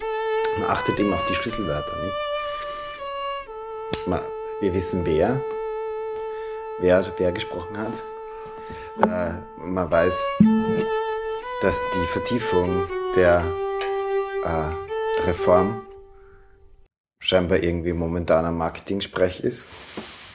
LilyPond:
\new Staff \with { instrumentName = "violin" } { \time 4/4 \tempo 4 = 121 a'4. b'8 cis''4 d''4~ | d''2 cis''4 a'4~ | a'1~ | a'1~ |
a'1 | cis''4 a'2 b'4~ | b'4 a'8 g'8 fis'4 g'4~ | g'2 a'4 g'4 | }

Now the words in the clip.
man achtet eben auf die Schlüsselwörter, nicht? Man, wir wissen wer, wer, wer gesprochen hat. Äh, man weiß, dass die Vertiefung der äh, Reform scheinbar irgendwie momentaner Marketing-Sprech ist.